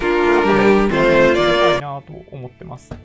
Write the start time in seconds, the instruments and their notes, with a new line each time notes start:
0.00 cello A#3, viola D4, violin F4 A#4
0.25 cello A3
0.44 cello G3, violin G4
0.89 cello A3, viola C4, violin F4 C5
1.34 viola A#3, cello A#3, violin D5
1.59 viola A#4